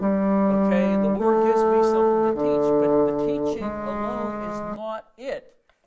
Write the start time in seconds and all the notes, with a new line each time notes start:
0.00 G3
1.18 A3
2.34 D3
3.60 G#3